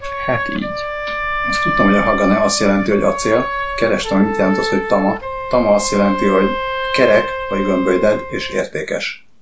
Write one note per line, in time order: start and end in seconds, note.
0.00 0.58 C#5
0.61 2.89 D5
2.89 4.04 C#5
4.04 5.19 A4
5.21 8.64 C5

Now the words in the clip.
Hát így. Azt tudtam, hogy a Hagane azt jelenti, hogy acél. Kerestem, hogy mit jelent az, hogy tama. Tama azt jelenti, hogy kerek, vagy gömbölyded, és értékes.